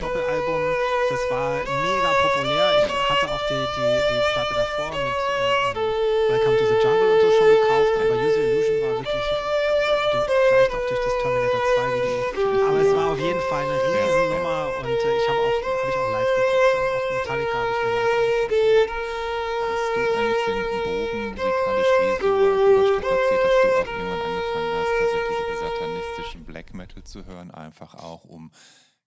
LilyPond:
\new Staff \with { instrumentName = "violin" } { \time 4/4 \tempo 4 = 73 b'2 cis''4 d''8 cis''8 | d''2 cis''4 a'4~ | a'2. d''4~ | d''8 c''8 b'2 g'4 |
c''2 ais'4 c''4~ | c''4 ais'4. a'8 ais'4~ | ais'2 c''4 g'4 | c''4 ais'2. | }